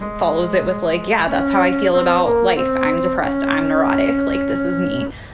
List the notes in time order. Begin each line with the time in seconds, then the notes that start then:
0.00 G#3
1.26 C#4
1.93 C4
2.24 A#3
2.55 C4
3.19 C#4